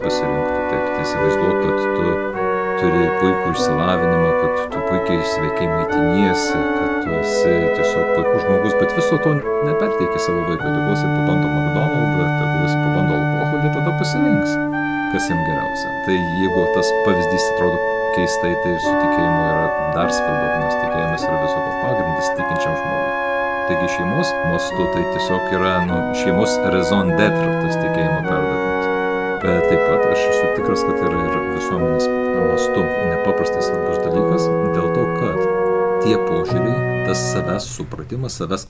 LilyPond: <<
  \new Staff \with { instrumentName = "trumpet" } { \time 4/4 \tempo 4 = 51 b'2 cis''4 d''4 | e''4 fis''4 e''4 d''4 | cis''4 fis''2.~ | fis''8 g''8 a''2.~ |
a''4 gis''8 a''16 gis''16 a''4 gis''4~ | gis''4 ais''8 a''8 fis''4 gis''4 | fis''4 e''8 dis''8 cis''4 dis''4~ | dis''4 cis''2 dis''4 | }
  \new Staff \with { instrumentName = "horn" } { \time 4/4 fis'4 b'4 ais'4 b'4 | a'2 b'2 | a'1~ | a'2 cis''2 |
d''2 cis''2~ | cis''2 b'2 | ais'4 gis'4. fis'4. | gis'2 fis'2 | }
  \new Staff \with { instrumentName = "trombone" } { \time 4/4 d'2 fis'2 | e'4 d'8 cis'8 b2 | e'4 d'2.~ | d'4 e'2. |
fis'2. f'4~ | f'4 e'4 dis'4 e'8 dis'8 | cis'4 b4 cis'4 b4~ | b2 ais4 fis4 | }
  \new Staff \with { instrumentName = "tuba" } { \time 4/4 b4 g4 fis4 b4 | cis'4 d'4 gis2 | a4 d2. | d'4 cis'4 a2 |
d'8 cis'8 b4 cis'2~ | cis'4 fis4 b4 e4 | fis4 gis4 ais4 b8 ais8 | gis8 fis8 e4 fis4 b,4 | }
>>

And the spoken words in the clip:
pasirinktų. Taip, tai įsivaizduoju, kad tu turi puikų išsilavinimą, kad tu puikiai sveikai maitiniesi, kad tu esi tiesiog puikus žmogus, bet viso to neperteiki savo vaikui. Tegul jisai pabando McDonald'ą, tegul jisai pabando alkoholį, tada pasirinks, kas jam geriausia. Tai jeigu tas pavyzdys atrodo keistai, tai su tikėjimu yra dar svarbiau, nes tikėjimas yra viso ko pagrindas tikinčiam žmogui. Taigi šeimos mastu tai tiesiog yra nu, šeimos raison d'etre tas tikėjimo perdavimas. Bet taip pat aš esu tikras, kad yra ir visuomenės mastu nepaprastai svarbus dalykas, dėl to, kad tie požiūriai, tas savęs supratimas, savęs